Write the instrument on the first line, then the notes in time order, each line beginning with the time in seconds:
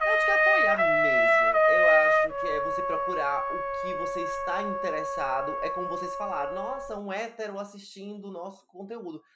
trumpet
0.00 D#5
0.77 E5
1.53 D#5
2.28 C#5